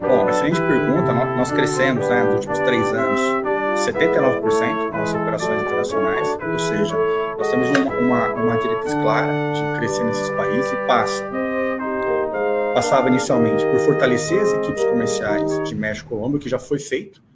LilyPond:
<<
  \new Staff \with { instrumentName = "trumpet" } { \time 4/4 \tempo 4 = 122 g'8 a'8 b'4 a'2 | g'4 d''4 e''4 d''4 | e''8 d''8 cis''4 b'8 a'8 d''4 | cis''4 b'4 cis''4 dis''4 |
e''4 cis''4 fis''2 | d''2. dis''4 | c''4 f''2 dis''4~ | dis''2.~ dis''8 cis''8 | }
  \new Staff \with { instrumentName = "horn" } { \time 4/4 d'4 g'2 fis'4 | d'4 g'2~ g'8 f'8 | e'2. fis'4 | e'8 fis'8 gis'4 a'2 |
b'4 a'2. | b'2. c''4 | g'4 c''4 ais'8 gis'8 g'4~ | g'4 gis'4 ais'8 gis'8 g'4 | }
  \new Staff \with { instrumentName = "trombone" } { \time 4/4 b4 e'2 d'8 c'8 | b4 d'4 c'4 d'4 | b4 a4 gis4 a8 b8 | cis'8 d'8 e'2 fis'4 |
e'2 d'2~ | d'4 g'2. | dis'2 d'4 ais4~ | ais4 c'4 ais4 dis'4 | }
  \new Staff \with { instrumentName = "tuba" } { \time 4/4 g8 fis8 e8 d8 c4 d4 | g4 b4 c'4 g4 | gis4 a4 e4 fis8 gis8 | a4 e4 a4 gis8 fis8 |
gis4 a4 d2 | g2. c'4~ | c'8 ais8 gis4 ais4 dis4~ | dis4 gis4 g4 dis4 | }
>>